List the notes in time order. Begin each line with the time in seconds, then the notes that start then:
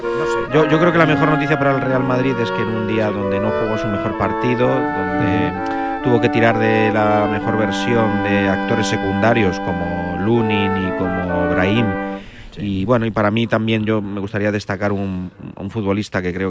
0.00 A#3 F4 A#4 C#5
0.47 C4 D#4 G#4 D#5
0.94 C#4 F5
1.41 C#3
1.88 F#3 A#4 C#5
2.38 F#4
3.18 B3 B4 D5
3.43 A3
3.66 G#3 E4 E5
4.10 A3 A4 C#5
4.58 D3 D4 F#5
5.05 D4
5.52 C#4 E4 G5
5.99 D4 F#5
6.46 B3 B4 G5
6.93 A3 C5 F#5
7.39 G3 B4 G5
10.33 A3 A4 F#5
10.79 A2 C#4 E5
11.02 G4
11.26 D3 D4 F#4 D5
11.73 G3 G4 B4